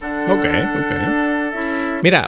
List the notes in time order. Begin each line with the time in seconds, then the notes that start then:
0.00 D3 D4 A4 F#5
1.04 D4
1.51 C#4 E4 E5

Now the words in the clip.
Ok, ok. Mira,